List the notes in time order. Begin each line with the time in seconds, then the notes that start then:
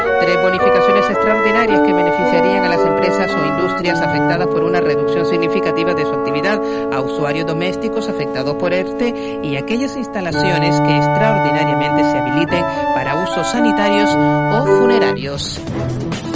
0.00 A#3 F#4 C#5 F#5
0.58 B3 B4 D5
1.09 C#4 A4 E5
1.15 E4
1.66 D4 F#5
2.21 B3 B4
2.74 G3 E5
3.26 C#4 A4
3.58 F#3
3.81 E3 D4 F#5
4.10 D3
4.33 A3 C#4 E5
10.30 D3 D4 F#5
11.90 D4
12.46 C#4 E4 A5
12.74 D4
13.04 E4
13.31 G5
13.56 D4 F#5
14.10 D3
14.63 G3 G4 B4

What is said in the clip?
tres bonificaciones extraordinarias que beneficiarían a las empresas o industrias afectadas por una reducción significativa de su actividad, a usuarios domésticos afectados por ERTE y aquellas instalaciones que extraordinariamente se habiliten para usos sanitarios o